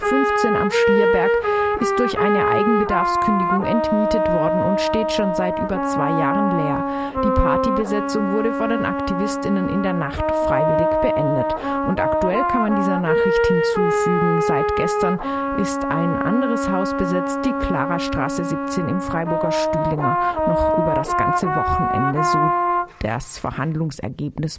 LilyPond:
\new Staff \with { instrumentName = "trombone" } { \time 4/4 \tempo 4 = 84 gis'4 ais'4 gis'8 g'8 gis'4 | f'4 dis'2. | cis'2 c'4 cis'4~ | cis'2~ cis'16 dis'4.~ dis'16~ |
dis'16 cis'8 dis'8 f'8 cis'8 ais'4 gis'8.~ | gis'4~ gis'16 cis'2~ cis'8.~ | cis'2. dis'4 | f'8 dis'4 f'8 fis'4 f'4 | }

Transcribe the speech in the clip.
15 am Schlierberg ist durch eine Eigenbedarfskündigung entmietet worden und steht schon seit über zwei Jahren leer. Die Partybesetzung wurde von den Aktivistinnen in der Nacht freiwillig beendet. Und aktuell kann man dieser Nachricht hinzufügen. Seit gestern ist ein anderes Haus besetzt, die Clara Straße 17 im Freiburger Stühlinger, noch über das ganze Wochenende so das Verhandlungsergebnis